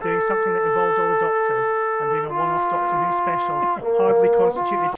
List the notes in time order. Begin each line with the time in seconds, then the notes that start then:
0.00 A4
2.29 F4
3.80 A#3
4.55 F4